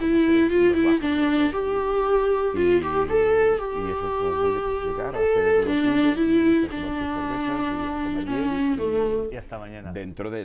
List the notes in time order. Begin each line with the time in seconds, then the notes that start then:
0.00 E4
0.50 F4
0.74 E4
1.01 D4
1.52 G4
2.56 F4
2.82 G4
3.09 A4
3.58 G4
5.14 A4
5.66 D4
6.16 E4
6.71 D4
8.26 C#4
8.78 A3